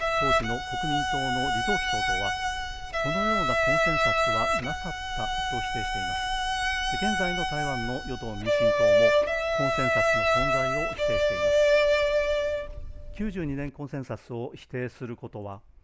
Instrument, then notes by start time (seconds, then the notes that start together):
violin
0.00 E5
0.43 F#5
2.92 E5
4.63 F#5
8.45 D5
9.26 E5
10.97 D5